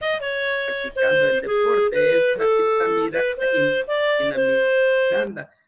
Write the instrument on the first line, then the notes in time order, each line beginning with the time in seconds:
clarinet
0.01 D#5
0.21 C#5
0.95 C5
1.45 G#4
1.91 B4
2.38 A4
3.12 B4
3.37 C5
3.87 D5
4.34 C5